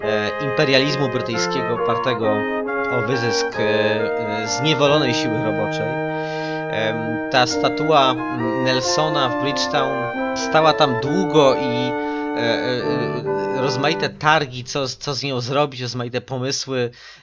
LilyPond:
<<
  \new Staff \with { instrumentName = "trumpet" } { \time 4/4 \tempo 4 = 136 dis''2. f''8 dis''8 | cis''4 dis''4 f''4 g''4 | gis''4 f''2 g''4~ | g''1~ |
g''4 f''4 g''8 gis''8 ais''4 | a''2 g''2 | a''4 fis''2.~ | fis''4 d''4 b'2 | }
  \new Staff \with { instrumentName = "horn" } { \time 4/4 c''1 | ais'4 gis'2 ais'4 | c''4 ais'2.~ | ais'1~ |
ais'2. c''4~ | c''4 d''2 c''8 ais'8 | a'1~ | a'4 fis'4 g'2 | }
  \new Staff \with { instrumentName = "trombone" } { \time 4/4 gis'2. a'4 | f'4 dis'4 cis'2 | dis'2 d'4 dis'4~ | dis'1~ |
dis'4 ais4 dis'8 f'8 g'4 | f'2. e'4~ | e'4 d'2.~ | d'4 a4 d'2 | }
  \new Staff \with { instrumentName = "tuba" } { \time 4/4 gis2 fis4 f4 | ais4 c'4 cis'4 ais4 | gis4 ais2 dis4~ | dis1 |
dis'4 d'4 dis'4 e'4 | f'8 e'8 d'8 c'8 ais4 c'4 | cis'4 d'2.~ | d'4 d4 g2 | }
>>